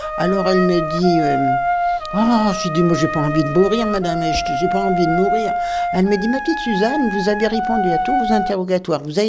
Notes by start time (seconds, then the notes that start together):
0.00 D#5
1.01 F5
1.99 D#5
4.01 F5
6.03 G#5
7.51 F#5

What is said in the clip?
Alors, elle me dit. Euh, Oh, je dis, moi, j'ai pas envie de mourir, madame, j'ai pas envie de mourir. Elle me dit, ma petite Suzanne, vous avez répondu à tous vos interrogatoires, vous avez